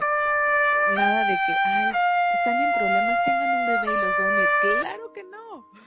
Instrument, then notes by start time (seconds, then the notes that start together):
trumpet
0.00 D5
0.95 G5
1.92 F5
3.86 D5